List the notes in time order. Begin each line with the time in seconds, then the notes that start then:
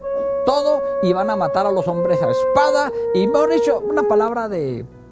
0.00 C#5
1.89 C5
2.85 A#4
3.80 G#4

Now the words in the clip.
todo y van a matar a los hombres a espada. Y mejor dicho, una palabra de,